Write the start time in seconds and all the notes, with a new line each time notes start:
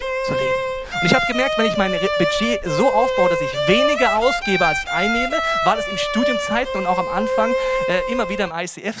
0.00 C5
0.91 F5
1.31 D#5
1.74 D5
2.66 C5
3.53 D5
3.95 E5
4.21 F5
4.41 G5
4.86 F5
5.30 E5
5.74 D5
6.64 C5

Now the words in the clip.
zu leben. Und ich habe gemerkt, wenn ich mein Budget so aufbaue, dass ich weniger ausgebe, als ich einnehme, war das im Studiumzeiten und auch am Anfang äh, immer wieder im ICF